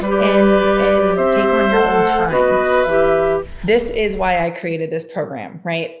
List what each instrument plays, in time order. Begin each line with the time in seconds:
0.00 bassoon G3, oboe B4, flute D5
0.07 clarinet G4
1.16 bassoon C4, oboe C5, flute E5
1.70 bassoon A3, clarinet A4, flute F#5
2.28 bassoon B3, clarinet F#4, oboe B4, flute D#5
2.83 bassoon E3, clarinet G4, flute E5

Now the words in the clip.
and, and take on your own time this is why I created this program, right?